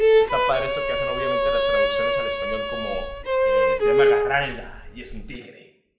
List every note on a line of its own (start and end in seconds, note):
0.00 0.27 A4
0.29 0.53 B4
0.53 3.23 C#5
3.25 3.79 C5
3.79 4.33 G#4